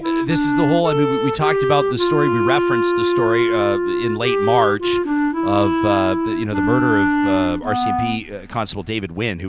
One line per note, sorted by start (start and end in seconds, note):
0.00 0.26 E4
0.26 0.81 D4
0.81 1.38 A4
1.39 1.96 G4
1.96 4.20 F4
4.20 4.77 G4
4.79 5.05 F4
5.05 5.32 D4
5.32 6.46 E4
6.51 7.61 D4
7.61 8.18 B3